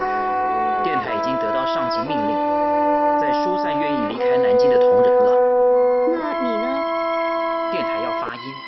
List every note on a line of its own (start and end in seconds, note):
0.00 1.03 F#4
1.07 2.06 E4
2.06 4.13 D4
4.16 6.20 B3
6.20 8.27 E4